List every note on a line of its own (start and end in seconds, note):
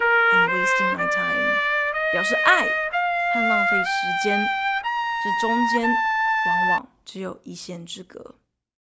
0.00 0.47 A#4
0.47 0.95 C5
0.98 1.93 D5
1.93 2.90 D#5
2.92 3.85 F5
3.85 4.82 G5
4.83 5.80 A#5
5.82 6.78 A5